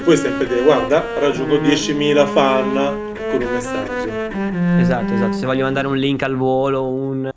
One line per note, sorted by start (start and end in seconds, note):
0.00 0.45 C#4
0.47 0.92 C4
0.92 1.35 A#3
1.35 1.80 D#3
1.80 3.16 G#3
3.18 3.40 A3
3.43 3.64 B3
3.64 3.86 C4
3.87 4.08 B3
4.08 4.30 A3
4.33 4.52 G3
4.52 4.97 F3
4.98 5.42 G3
5.42 5.87 C3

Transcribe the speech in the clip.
puoi sempre dire guarda, raggiungo 10.000 fan con un messaggio. Esatto, esatto. Se voglio mandare un link al volo, un,